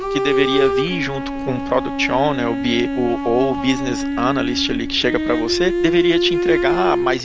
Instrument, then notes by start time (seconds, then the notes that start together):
viola
0.00 G4
0.88 C#4
5.02 D#4
5.45 F4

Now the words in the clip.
que deveria vir junto com o Product Owner o, ou o Business Analyst ali que chega para você, deveria te entregar, mas